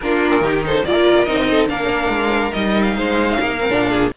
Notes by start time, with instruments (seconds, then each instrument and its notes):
0.01 cello A#3, viola D4, violin F4 A#4
0.41 cello D#3, viola D#4, violin G4
0.65 violin A4 C5
0.85 cello A#3, viola F4, violin A#4 D5
1.24 cello C4, viola D#4, violin D#5
1.50 violin A4
1.68 cello A#3, viola D4, violin A#4 F5
2.08 cello G#3
2.53 cello G3, viola D#4, violin D#5
2.82 violin F5
2.95 cello G#3, violin C5
3.40 cello A#3, violin A#4
3.60 viola C4
3.69 cello A#2, viola D4
3.90 violin G#4